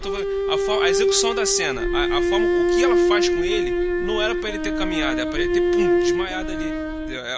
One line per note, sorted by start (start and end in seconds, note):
0.02 1.77 G4
1.77 4.46 F4
4.47 5.36 D#4
5.36 6.26 F4
6.29 7.17 D#4